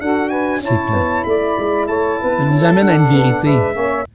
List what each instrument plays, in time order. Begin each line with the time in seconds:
0.00 tuba D4, saxophone F#4 A4, trumpet F#5
0.29 saxophone B4, trumpet G#5
0.60 tuba C#4, saxophone E4 C#5, trumpet A5
0.93 tuba B3
1.23 tuba A3, saxophone D5, trumpet B5
1.57 tuba G#3
1.87 tuba A3, saxophone C#5, trumpet A5
2.19 tuba B3, saxophone B4
2.49 tuba C#4, saxophone A4
2.79 tuba D4, saxophone D4, trumpet F#5
3.12 tuba B3
3.42 tuba G#3, saxophone B4, trumpet E5
3.73 tuba A#3, saxophone C#4 C#5